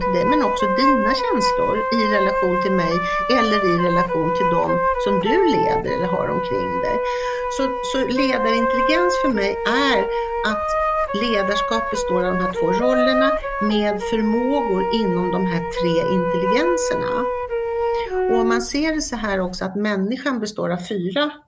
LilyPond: \new Staff \with { instrumentName = "flute" } { \time 4/4 \tempo 4 = 103 b'4 c''4 b'4 c''4~ | c''4 d''4. c''8 b'4 | c''8 b'8 a'4 b'2~ | b'2 c''2 |
ais'2 dis''4 cis''4~ | cis''8 b'8 cis''8 ais'8 dis''4 cis''8 gis'8 | ais'2. b'4~ | b'2 ais'4 fis'4 | }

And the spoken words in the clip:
till dig men också dina känslor i relation till mig eller i relation till dem som du leder eller har omkring dig. Så, så ledarintelligens för mig är att ledarskap består av de här två rollerna med förmågor inom de här tre intelligenserna. Och om man ser det så här också att människan består av fyra